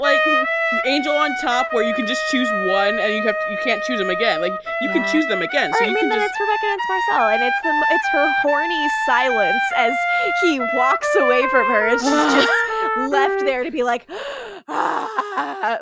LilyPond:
\new Staff \with { instrumentName = "trumpet" } { \time 4/4 \tempo 4 = 142 dis''4 e''4 fis''4. e''8 | dis''1~ | dis''2. e''4~ | e''4 fis''2 a''4 |
ais''4 g''4 a''4 g''4 | a''2 g''4 f''4~ | f''4 e''4 d''4 c''4 | ais'8 a'8 ais'4 a'4 g'4 | }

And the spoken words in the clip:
like Angel on top where you can just choose one and you have to, you can't choose them again. Like you can choose them again. Or, So I mean, then just it's Rebekah and it's Marcel, and it's the it's her horny silence as he walks away from her, and she's just left there to be like, ah,